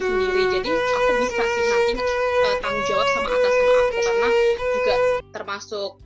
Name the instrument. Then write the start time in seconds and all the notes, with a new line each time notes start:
violin
0.00 F#4
0.63 B4
1.29 A#4
1.95 B4
2.63 C#5
3.27 B4
3.90 A#4
4.57 B4